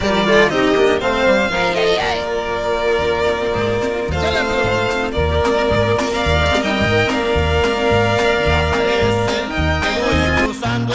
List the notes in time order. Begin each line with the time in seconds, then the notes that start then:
0.00 G3 G4 A#4 D5
0.24 F4 A4
0.49 C4 D#4 G4 D#5
0.75 A#3 D4
1.00 A3 C4 C5 F5
1.25 G3
1.49 F3 F4 A#4
1.74 A4 D#5
1.98 A#3 A#4 D5
4.11 A3 C5 F5
5.12 A#3 A#4 D5
6.11 A#4 D5 F5
6.38 G#3
6.62 G3 D#5 G5
6.88 D#3
7.10 A#3 D5 F5
9.46 D#4 D#5 G5
9.98 C4 D#4 G#5
10.25 F4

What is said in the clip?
de Linares. ¡Ay, ay, ay! Échale, Arturo. Que voy cruzando